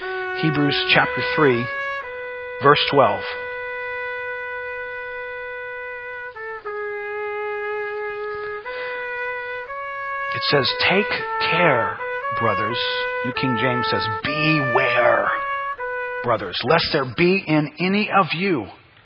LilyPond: \new Staff \with { instrumentName = "trumpet" } { \time 4/4 \tempo 4 = 118 fis'2 b'4 cis''4 | b'1~ | b'1~ | b'8 a'8 gis'2.~ |
gis'4 b'2 cis''4~ | cis''4 b'4 a'4. b'8 | cis''4 b'4~ b'16 a'4.~ a'16 | d''2 cis''4 b'4 | }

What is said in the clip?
Hebrews chapter 3, verse 12. It says, Take care, brothers. New King James says, Beware, brothers, lest there be in any of you